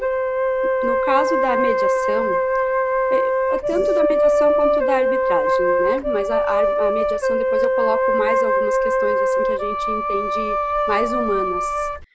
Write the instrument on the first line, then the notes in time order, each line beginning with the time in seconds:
flute
0.00 C5
3.61 D5
4.79 C5
6.02 D5
7.21 C5
9.58 D5